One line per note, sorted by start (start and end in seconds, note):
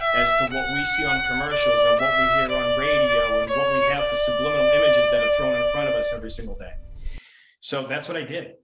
0.00 0.49 E5
0.50 1.49 F#5
1.50 1.99 D5
1.99 2.48 E5
2.48 3.47 D5
3.47 3.96 C#5
3.97 6.18 D5